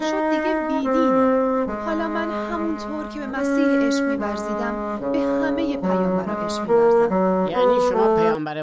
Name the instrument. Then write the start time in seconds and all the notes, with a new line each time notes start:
bassoon
0.00 D#4
0.83 C4
1.66 G#3
3.34 C#4
4.18 G#3
4.99 C#3
5.81 F#3
6.25 G#3
6.67 A#3
7.09 F#3
7.53 B3
7.92 A3